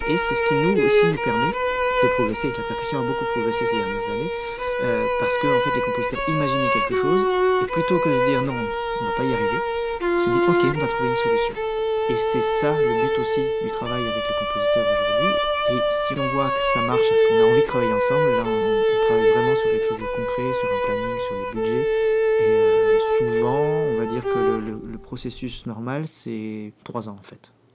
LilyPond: \new Staff \with { instrumentName = "violin" } { \time 4/4 \tempo 4 = 78 ais'4 gis'8 ais'8 b'4 ais'4~ | ais'2 b'2 | cis''4 fis'4 b'4 ais'4~ | ais'4 f'4 ais'4 a'4~ |
a'2 d''2~ | d''4 cis''4 a'4 b'4 | a'2 b'2 | a'2.~ a'8 g'8 | }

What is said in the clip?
Et c'est ce qui nous aussi nous permet de progresser. La percussion a beaucoup progressé ces dernières années euh, parce que en fait les compositeurs imaginaient quelque chose et plutôt que de se dire non, on va pas y arriver, on s'est dit ok, on va trouver une solution. Et c'est ça le but aussi du travail avec le compositeur aujourd'hui. Et si on voit que ça marche, qu'on a envie de travailler ensemble, là on, travaille vraiment sur quelque chose de concret, sur un planning, sur des budgets. Et euh, souvent, on va dire que le processus normal, c'est trois ans en fait,